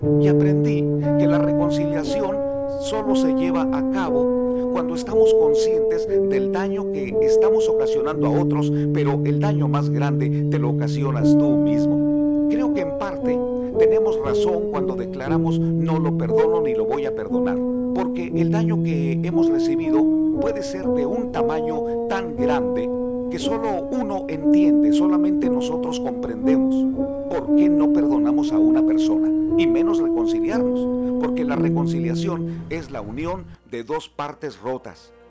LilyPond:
\new Staff \with { instrumentName = "tuba" } { \time 4/4 \tempo 4 = 59 d4 d'4 cis'4 c'4 | b4 a4 g4 a4 | d2. d'4~ | d'8 cis'8 b8 a8 gis8 fis8 e4 |
a4 b4 e4 e'8 dis'8 | cis'8 b8 ais4 b4 cis'4 | d'4 b4 c'8 cis'8 d'4 | dis'4 e'4 b4 e4 | }